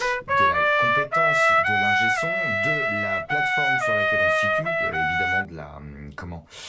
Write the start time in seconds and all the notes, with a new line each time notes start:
0.00 B4
0.28 C#5
0.53 D5
1.11 E5
1.64 F#5
2.16 E5
3.29 F#5
3.81 D#5
4.64 E5
4.92 F#5